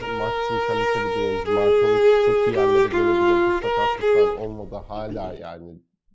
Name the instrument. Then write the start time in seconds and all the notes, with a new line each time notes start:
violin
0.00 A#4
1.45 G#4
2.54 G4
2.92 F4
3.61 A#4
4.01 G#4